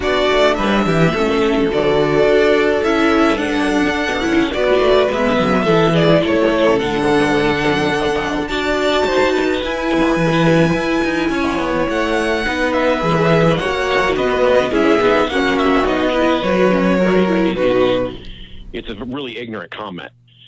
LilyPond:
<<
  \new Staff \with { instrumentName = "violin" } { \time 4/4 \tempo 4 = 106 d''4 e''2 d''4~ | d''4 e''4 fis''2 | d''4 e''4. d''8 cis''4 | fis''2. a''4~ |
a''4 gis''2.~ | gis''4 fis''4. e''4. | fis''4 dis''4 e''4 fis''8 e''8 | dis''4 cis''2 b'4 | }
  \new Staff \with { instrumentName = "violin" } { \time 4/4 fis'4 b'8 g'8 a'2~ | a'1 | b'2 a'8 gis'8 a'4~ | a'2. d''4 |
c''8 b'2.~ b'8 | cis''2 b'2 | cis''4 b'4 gis'4 fis'4~ | fis'8 b'4. ais'4 fis'4 | }
  \new Staff \with { instrumentName = "viola" } { \time 4/4 d'2 cis'4 fis'4~ | fis'4 e'4 d'4. e'8 | fis'4 b4 e'2 | d'2. fis'4~ |
fis'4 e'2.~ | e'2 dis'4 gis'4 | fis'2 e'8 dis'8 cis'4 | dis'8 e'8 fis'8 cis'8 fis'8 e'8 dis'4 | }
  \new Staff \with { instrumentName = "cello" } { \time 4/4 b8 a8 g8 e8 a4 d4 | d'4 cis'4 d'4. cis'8 | b8 a8 gis8 fis8 e4 a4 | d2. d'4 |
dis'4 e'4 e4 e'8 dis'8 | cis'8 b8 a4 b4 e4 | ais4 b4 cis'8 b8 ais4 | b4 fis2 b,4 | }
>>